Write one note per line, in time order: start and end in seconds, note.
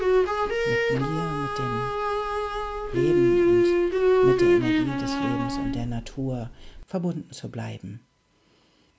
0.00 0.24 F#4
0.26 0.50 G#4
0.50 0.98 A#4
0.99 2.93 G#4
2.94 3.91 F4
3.91 4.37 F#4
4.37 4.61 F4
4.61 4.85 D#4
4.85 5.82 C#4